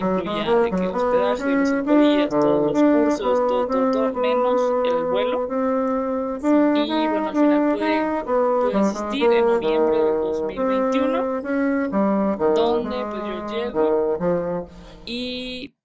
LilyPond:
\new Staff \with { instrumentName = "bassoon" } { \time 4/4 \tempo 4 = 131 fis8 gis8 ais8 fis8 b4 cis'4 | d'4 d4 d'4 b4 | c'4 b2. | c'2 d'4 dis'4 |
d'4 dis'4 b4 g8 gis8 | ais4 dis2 c'4~ | c'4 cis'4 g4 dis4 | gis2 dis4 f4 | }